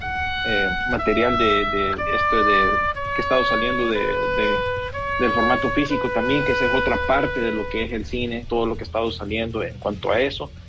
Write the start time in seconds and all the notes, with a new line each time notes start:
0.00 F#5
0.97 E5
1.97 D5
2.94 C#5
3.93 B4
4.93 C#5
5.89 B4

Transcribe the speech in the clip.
eh, material de, de, de esto de que ha estado saliendo de, de- del formato físico también, que esa es otra parte de lo que es el cine, todo lo que ha estado saliendo en cuanto a eso.